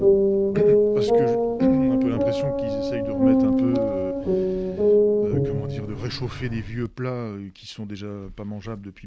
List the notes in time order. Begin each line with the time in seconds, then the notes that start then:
0.00 G3
0.54 G#3
1.07 A#3
1.59 C4
2.15 C#4
3.19 C4
3.71 C#4
4.26 F#3
4.77 G#3
5.32 C#3